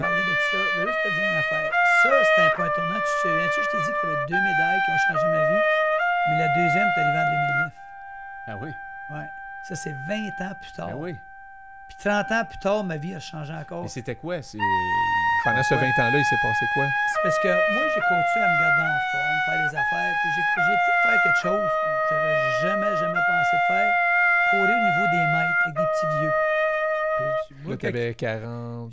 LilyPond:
\new Staff \with { instrumentName = "trumpet" } { \time 4/4 \tempo 4 = 70 d''4 dis''4 f''8 dis''8 d''4~ | d''4 g''4 dis''4 f''4~ | f''4 g''2.~ | g''1~ |
g''4 ais''4 gis''2 | dis''4 f''4 fis''4 gis''4 | f''4 dis''2 f''4~ | f''2 dis''2 | }